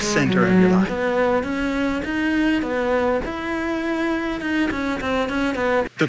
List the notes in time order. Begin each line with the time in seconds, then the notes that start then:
0.00 G#3
0.26 F#3
0.88 B3
1.43 C#4
2.04 D#4
2.62 B3
3.25 E4
4.40 D#4
4.70 C#4
5.00 C4
5.29 C#4
5.55 B3